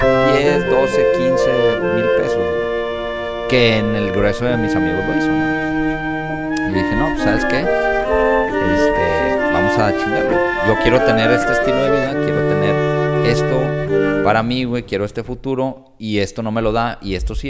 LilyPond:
<<
  \new Staff \with { instrumentName = "clarinet" } { \time 4/4 \tempo 4 = 134 e''4 c''2 d''4 | c''4 d''2.~ | d''2 g''2~ | g''2~ g''8 gis''8 ais''4 |
gis''4 g''4 a''4 ais''4~ | ais''4 a''4 g''4 a''4~ | a''8 g''8 f''4 e''4 d''4~ | d''2. ais'4 | }
  \new Staff \with { instrumentName = "horn" } { \time 4/4 c''4 a'8 ais'8 c''4. ais'8 | a'8 c''8 ais'2.~ | ais'1~ | ais'1 |
dis''8 d''8 dis''2 d''4~ | d''2~ d''8 c''4 d''8 | e''4. d''4 cis''8 a'4~ | a'2. g'4 | }
  \new Staff \with { instrumentName = "cello" } { \time 4/4 g'4 f'2.~ | f'1~ | f'2 dis'2~ | dis'2. f'4 |
dis'8 f'8 g'4 c'4 d'4 | g'4 f'4 g'4 f'4 | e'8 cis'8 d'8 f'8 ais'8 a'8 fis'4~ | fis'2. d'4 | }
  \new Staff \with { instrumentName = "tuba" } { \time 4/4 c4 f8 g8 a8 f8 ais4 | f8 a8 ais2.~ | ais2 dis2~ | dis2 dis'4 d'4 |
c'4 ais4 a4 g8 a8 | ais8 c'8 d'4 e'4 f'4 | cis'8 a8 d'8 ais8 g8 a8 d4~ | d2. g4 | }
>>